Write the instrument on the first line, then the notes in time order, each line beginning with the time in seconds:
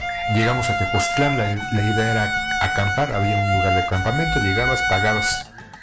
violin
0.00 F5
1.55 F#5
3.13 F5
3.91 F#5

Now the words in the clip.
llegamos a Tepoztlán, la, la idea era acampar, había un lugar de campamento, llegabas, pagabas